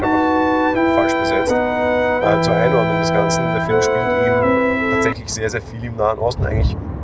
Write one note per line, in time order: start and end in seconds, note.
0.00 0.73 D#4
0.00 0.74 F#4
0.00 3.67 B4
0.00 0.75 A5
0.74 1.47 E4
0.74 1.48 G5
1.48 2.21 B3
1.48 2.22 D#4
1.48 2.21 F#5
2.21 3.67 E3
2.21 5.13 E4
2.21 3.67 G5
3.67 4.03 A3
3.67 4.04 C5
3.67 4.42 F#5
4.04 4.41 B3
4.04 4.77 B4
4.42 5.13 C4
4.42 5.13 E5
4.78 5.13 A4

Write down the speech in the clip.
einfach falsch besetzt. Äh, zur Einordnung des Ganzen, der Film spielt eben tatsächlich sehr, sehr viel im Nahen Osten, eigentlich